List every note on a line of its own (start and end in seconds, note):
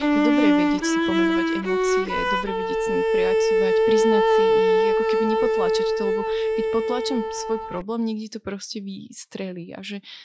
0.00 0.81 D4
0.81 1.63 E4
1.64 2.05 F#4
2.08 2.45 B4
2.45 7.80 A4